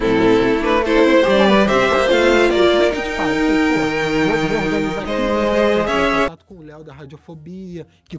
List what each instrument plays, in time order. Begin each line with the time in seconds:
0.00 cello A2, viola C4, violin E4 A4
0.40 cello A3
0.60 viola D4, violin B4
0.83 viola E4, violin A4 C5
1.05 violin C5
1.24 cello G3, viola G4, violin D5
1.45 violin B4
1.66 cello C4, violin C5 E5
1.91 cello A#3
2.07 cello A3, viola F4, violin F5
2.50 cello A#3, violin A#4 D5
2.93 viola D#4, cello D#4, violin G5
3.75 cello D#3
5.04 cello G#3, violin C5 D#5
5.46 viola G#4
5.86 cello C#4, violin C#5 E5